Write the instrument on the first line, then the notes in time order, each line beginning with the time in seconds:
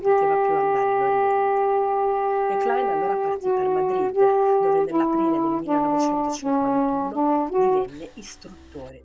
saxophone
0.00 G4
3.39 F#4
4.11 G4
4.86 E4
5.62 D4
6.38 C#4
7.12 D4
7.49 F#4